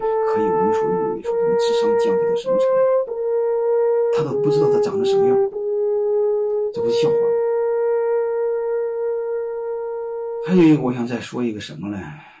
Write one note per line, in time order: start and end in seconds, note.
0.00 1.22 A4
1.24 2.44 A#4
2.44 3.06 C5
3.07 4.29 A#4
4.29 4.89 G#4
4.89 5.50 G4
5.52 6.74 G#4
6.74 11.03 A#4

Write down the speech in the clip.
可以为所欲为的时候，他的智商降低到什么程度？他都不知道他长成什么样，这不是笑话吗？还有一个，我想再说一个什么呢？